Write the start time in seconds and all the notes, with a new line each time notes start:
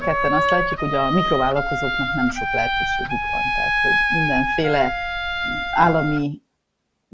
0.00 C#5
0.77 D#5
1.54 F5
2.35 G5
3.09 G#5
4.63 F5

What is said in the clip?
ketten azt látjuk, hogy a mikrovállalkozóknak nem sok lehetőségük van, tehát hogy mindenféle állami